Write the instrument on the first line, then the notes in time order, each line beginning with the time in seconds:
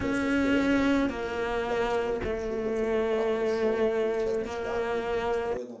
cello
0.00 C#4
1.09 A#3
2.24 A3
4.45 A#3